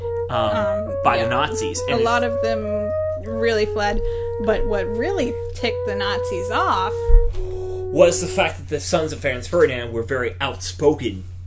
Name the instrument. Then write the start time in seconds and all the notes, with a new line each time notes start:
horn
0.00 A#4
0.29 D#5
0.86 C#5
1.46 A4
1.74 B4
2.04 C#5
2.61 D#5
3.24 C#5
3.51 G#4
3.83 A#4
5.57 B4
6.73 A#4
7.34 F#4